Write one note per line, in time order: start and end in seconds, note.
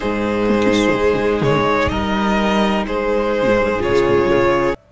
0.00 0.93 G#2
0.00 3.79 D#4
0.00 1.90 G#4
0.00 1.41 C5
0.93 1.88 G#3
1.43 1.88 C#5
1.88 2.85 G3
1.88 2.86 A#4
1.88 2.84 D#5
2.85 3.80 G#3
2.85 4.75 G#4
2.85 3.82 C5
3.79 4.75 C#3
3.79 4.74 F4
3.79 4.75 C#5